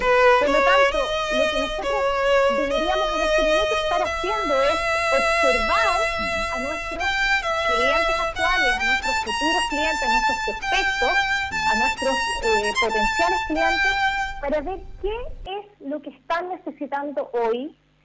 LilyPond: \new Staff \with { instrumentName = "violin" } { \time 4/4 \tempo 4 = 133 b'4 cis''4 dis''2 | cis''2 dis''2~ | dis''4 e''2.~ | e''2.~ e''8 g''8~ |
g''8 e''2 fis''4 g''8 | a''8 ais''4 a''2 g''8~ | g''4. a''4 ais''4 a''8 | ais''16 c'''16 a''4. g''2 | }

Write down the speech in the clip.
Por lo tanto, lo que nosotros deberíamos en este minuto estar haciendo es observar a nuestros clientes actuales, a nuestros futuros clientes, a nuestros prospectos, a nuestros eh, potenciales clientes, para ver qué es lo que están necesitando hoy